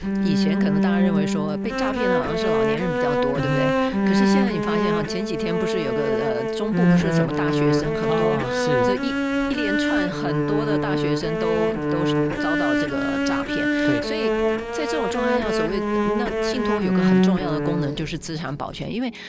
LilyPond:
\new Staff \with { instrumentName = "cello" } { \time 4/4 \tempo 4 = 107 g2. c'8 b8 | a4 b4 c'4 g4 | gis4 a2. | f8 e8 d4 a4 b4 |
cis'4 d'4 d2 | a4 d4 d'4 cis'4 | d'4 a4 ais4 b8 a8 | gis4 a8 gis8 fis4 d4 | }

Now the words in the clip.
以前可能大家认为说被诈骗的好像是老年人比较多，对不对？可是现在你发现哈，前几天不是有个呃中部不是什么大学生很多，是这一一连串很多的大学生都都遭到这个诈骗，对，所以。在这种状态下，所谓那信托有个很重要的功能，就是资产保全。因为